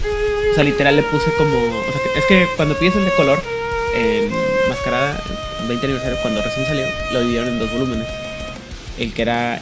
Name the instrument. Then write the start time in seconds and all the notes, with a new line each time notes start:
violin
0.02 G#4
0.86 A#4
1.71 C5
2.57 C#5
3.43 A#4
4.29 C5
4.71 C#5
5.12 D#5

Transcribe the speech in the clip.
O sea, literal le puse como. O sea, es que cuando pides el de color en mascarada, en 20 aniversario, cuando recién salió, lo dividieron en dos volúmenes. El que era.